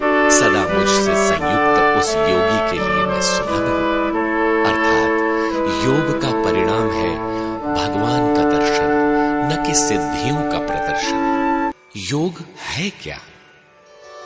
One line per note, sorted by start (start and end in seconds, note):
0.00 0.68 D4
0.00 0.67 F#4
0.00 0.68 A4
0.00 1.01 D5
0.68 1.37 G3
0.68 1.38 G4
0.68 1.02 B4
1.04 1.39 C#5
1.04 1.39 E5
1.37 2.06 D3
1.37 3.47 A4
1.37 2.06 D5
1.37 2.06 F#5
2.06 2.75 A3
2.06 2.75 C#5
2.06 2.75 E5
2.76 3.44 F#3
2.76 3.08 D5
2.76 4.14 D5
3.08 3.43 C5
3.44 4.12 G#3
3.44 7.60 E4
3.44 4.13 B4
4.12 5.50 A3
4.12 5.51 A4
4.12 5.50 C#5
5.50 6.20 G#3
5.50 6.19 B4
5.50 6.20 B4
6.20 6.89 A3
6.20 11.71 A4
6.20 7.58 C#5
6.90 7.59 A2
7.58 10.32 D3
7.58 11.02 D4
7.58 10.67 F#5
10.32 11.01 D4
10.67 11.01 G5
11.01 11.70 C#4
11.01 11.71 E4
11.01 11.70 A5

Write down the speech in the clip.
सदा मुझसे संयुक्त उस योगी के लिए मैं सुलभ हूँ। अर्थात, योग का परिणाम है भगवान का दर्शन, न कि सिद्धियों का प्रदर्शन। योग है क्या?